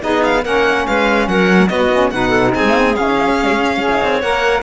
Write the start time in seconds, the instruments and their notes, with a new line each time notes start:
0.00 cello B3, saxophone D#4, clarinet G#4, violin D#5
0.23 violin F5
0.42 cello A#3, saxophone C#4, clarinet A#4, violin F#5
0.86 cello G#3, clarinet B4, violin F5
1.27 cello F#3, clarinet A#4, violin F#5
1.67 saxophone B3, cello B3, clarinet F#4, violin D#5
1.92 saxophone C#4
2.10 cello B2, saxophone D#4, clarinet B4, violin F#5
2.29 clarinet A4
2.54 cello C4, clarinet G#4, violin G#5
2.93 saxophone C#4, cello C#4, violin F5
3.77 saxophone G#4, clarinet C#5
4.02 cello C4
4.20 cello A#3, saxophone A#4, violin F#5